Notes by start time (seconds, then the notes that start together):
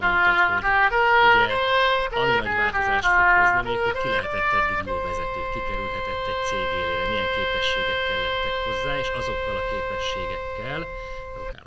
0.01 F4
0.62 G4
0.91 A#4
1.48 C5
2.11 A#4
2.44 G#4
2.72 G4
3.02 F4
3.64 A#4
3.94 C5
4.22 D5
4.86 C5